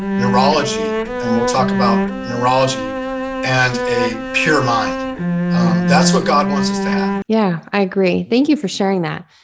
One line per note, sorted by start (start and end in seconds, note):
0.00 0.52 G3
0.54 1.06 A3
1.06 1.57 B3
1.57 2.08 G3
2.08 3.62 C4
3.62 4.11 B3
4.11 5.14 C4
5.18 6.21 F3
6.21 7.22 G3